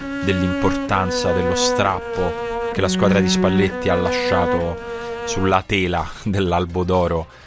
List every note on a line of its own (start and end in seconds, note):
0.00 0.89 C#4
0.92 1.84 B3
1.86 2.76 A#3
2.76 3.68 F#3
3.70 4.61 B3
4.61 5.53 A#3